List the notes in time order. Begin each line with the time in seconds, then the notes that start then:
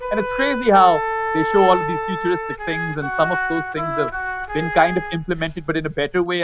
0.00 B4
0.72 A4
2.58 G#4
3.01 F#4
3.75 E4
4.11 F#4
4.47 G#4